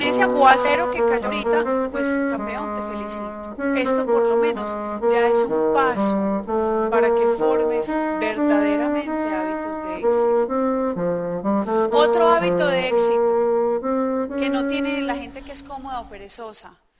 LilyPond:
\new Staff \with { instrumentName = "bassoon" } { \time 4/4 \tempo 4 = 126 b,4 b4 ais8 gis8 ais8 c'8 | cis'4 gis2~ gis8 cis'8 | c'8 ais4 gis4 ais4 dis8~ | dis8 g4 a4 ais4 dis8~ |
dis8 dis'4 d'4. dis'4~ | dis'4 ais4 c'4 f4 | g8 a8 ais4 f4 ais4~ | ais4 c'4 cis'2 | }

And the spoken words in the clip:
ese aguacero que cayó ahorita, pues campeón, te felicito. Esto por lo menos ya es un paso para que formes verdaderamente hábitos de éxito. Otro hábito de éxito que no tiene la gente que es cómoda o perezosa,